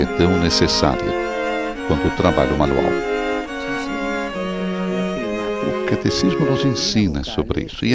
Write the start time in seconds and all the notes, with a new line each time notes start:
0.00 G#3 C4 F5
0.07 G#4
0.47 A#4 D#5
0.89 A3 F4 C5 F5
1.30 D#4
1.74 A#3 C#4 A#4 F#5
2.19 C4 D#4
2.61 C#4 F4 G#4 F5
3.02 C4 D#4
3.44 A#3 C#4 C#5 F#5
3.86 G#3 F5
4.33 F#3 A#4 D#5
5.18 G#3 G#4 C5
5.60 F#4
6.03 C#3 F4 G#4 C#5